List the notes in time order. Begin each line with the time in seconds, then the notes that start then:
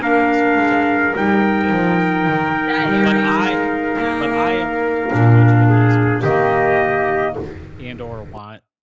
0.00 A#3 D4 A#4 F5
0.57 G#3
1.14 G3 D#4 G5
1.70 F3
2.27 D#3
2.85 G3
3.40 G#3 F5
3.98 A#3
5.09 A#2 D4
5.69 G#4
6.22 D#3 A#3 G4 D#5